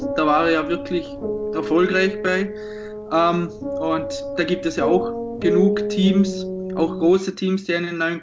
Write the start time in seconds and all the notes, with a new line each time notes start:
0.00 C#4
1.21 G#3
3.61 C#4
4.79 A#3
5.41 G#3
6.00 F#3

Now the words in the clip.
Da war er ja wirklich erfolgreich bei. Ähm, und da gibt es ja auch genug Teams, auch große Teams, die einen neuen